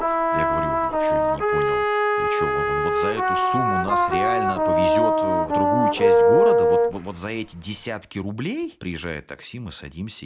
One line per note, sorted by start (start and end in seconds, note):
0.00 0.91 E4
0.91 1.38 D#4
1.39 3.15 G#4
3.16 3.86 F#4
3.88 4.10 F4
4.10 4.56 F#4
4.56 5.48 D#4
5.48 5.95 D4
5.99 6.92 A#3